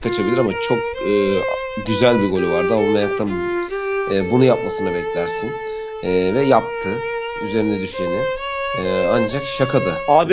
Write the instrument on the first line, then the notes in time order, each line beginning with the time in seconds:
violin
0.04 F4
0.48 A#4
0.94 C5
1.85 B4
2.36 G4
2.77 A4
2.98 G4
3.28 F4
3.69 G4
4.19 A4
6.04 A#4
7.92 C5
8.37 C#5
8.83 C5
9.29 C#5